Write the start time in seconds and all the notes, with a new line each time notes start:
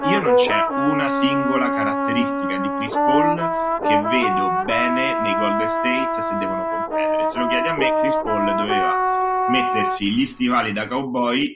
0.00 C#4
0.24 B3
0.48 E4
0.69 C#4
2.93 D4
3.37 E4
3.83 D4
4.03 E4
4.21 F#4
4.69 E4
6.90 D#4
7.33 E4
7.80 D#4
8.26 E4
8.68 F#4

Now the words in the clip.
io non c'è una singola caratteristica di Chris Paul che vedo bene nei Golden State se devono competere. Se lo chiedi a me, Chris Paul doveva mettersi gli stivali da cowboy,